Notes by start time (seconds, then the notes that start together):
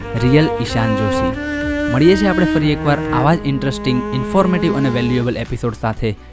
0.00 A#3
0.68 C4
1.34 D4
2.00 D#4
2.62 D#3
3.29 G#3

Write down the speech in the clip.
રિયલ ઈશાન જોશી મળીએ છીએ આપણે ફરી એકવાર આવા જ ઇન્ટરેસ્ટિંગ ઇન્ફોર્મેટિવ અને વેલ્યુએબલ એપિસોડ સાથે.